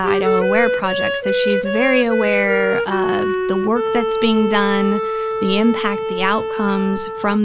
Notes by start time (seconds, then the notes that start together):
0.03 G4
0.22 A4
0.40 B4
0.83 C#5
1.22 B4
1.64 C#5
2.07 B4
2.46 A#4
2.87 F#4
3.72 A4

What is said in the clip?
Idaho Aware Project. So she's very aware of the work that's being done, the impact, the outcomes from